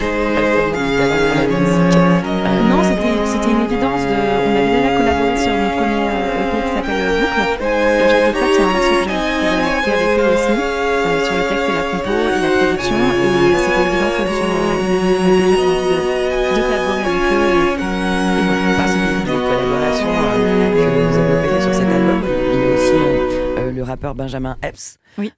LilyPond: <<
  \new Staff \with { instrumentName = "violin" } { \time 4/4 \tempo 4 = 81 c''4 f''4 cis''4 dis''4~ | dis''4 f''2.~ | f''4~ f''16 g''4 gis''4 ais''8.~ | ais''16 gis''4. f''2~ f''16~ |
f''16 fis''4 gis''2 ais''8.~ | ais''2 gis''2 | fis''2 dis''2 | cis''2 b'2 | }
  \new Staff \with { instrumentName = "violin" } { \time 4/4 gis'2. ais'4 | gis'1~ | gis'4~ gis'16 ais'4 c''4 cis''8.~ | cis''16 dis''8. cis''16 c''4 cis''4.~ cis''16~ |
cis''8. c''8 cis''2~ cis''8.~ | cis''4 dis''2 cis''4 | ais'2 fis'4 gis'4~ | gis'4 fis'8 e'8 dis'2 | }
  \new Staff \with { instrumentName = "viola" } { \time 4/4 dis'4 cis'2. | c'4 cis'2.~ | cis'2~ cis'16 dis'4 g'8 f'16~ | f'16 dis'4 gis'2~ gis'8.~ |
gis'16 fis'4 f'2 fis'8.~ | fis'2. f'4 | cis'2 b2~ | b4 ais4 fis2 | }
  \new Staff \with { instrumentName = "cello" } { \time 4/4 gis4 cis8 dis8 f4 fis4 | gis4 cis2~ cis16 cis'8.~ | cis'16 c'4 ais4 gis4 dis'8 cis'16~ | cis'16 c'4 gis4 cis'4.~ cis'16~ |
cis'16 dis'4 cis4 b8 ais8 gis8. | fis4 b2 cis'4 | fis2 b8 ais8 gis8 fis8 | e4 fis4 b,2 | }
>>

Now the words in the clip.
pas seulement du talent pour la musique. Euh, Non, c'était, c'était une évidence. De, on avait déjà collaboré sur mon premier euh, EP qui s'appelle Boucle. Château de sable, c'est un morceau que j'avais, que j'avais fait avec eux aussi. euh, sur le texte et la compo et la production. Et c'était évident que sur euh, le deuxième EP, j'avais envie de, de collaborer avec eux. Et, et voilà. ça Parmi les, collaborations euh, que vous avez opérées sur cet album, il y a aussi euh, euh, le rappeur Benjamin Epps, Oui.